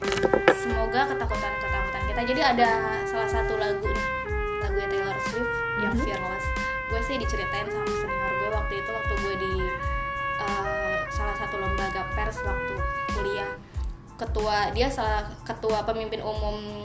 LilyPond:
\new Staff \with { instrumentName = "trumpet" } { \time 4/4 \tempo 4 = 141 g'2. c''4~ | c''4 b'4 g'2~ | g'4 c''4 gis'4 g'4 | c''8 ais'4. c''2~ |
c''4 cis''4 gis'4 c''4 | cis''2~ cis''8 c''8 cis''4~ | cis''4 dis''4 cis''2~ | cis''4 b'4 cis''4 b'4 | }